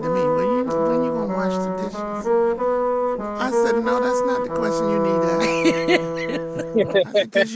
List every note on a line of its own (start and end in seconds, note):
0.00 0.64 B3
0.65 1.27 E3
1.27 1.91 F#3
1.91 2.23 G#3
2.23 2.55 A#3
2.56 3.17 B3
3.17 3.49 G#3
3.50 3.82 A#3
3.82 4.46 B3
4.47 7.00 E3